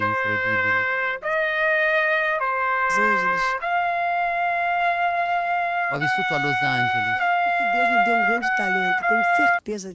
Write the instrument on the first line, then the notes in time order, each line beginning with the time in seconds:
trumpet
0.00 C5
1.22 D#5
2.40 C5
3.61 F5
5.99 F#5
7.19 F5
8.41 F#5
9.02 F5